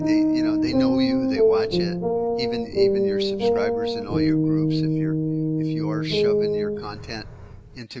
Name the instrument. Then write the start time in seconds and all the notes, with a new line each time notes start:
tuba
0.00 D#4
0.72 C4
1.35 A3
1.71 F3
2.01 A#3
2.75 G3
3.40 A#3
4.10 D#3
6.10 G#3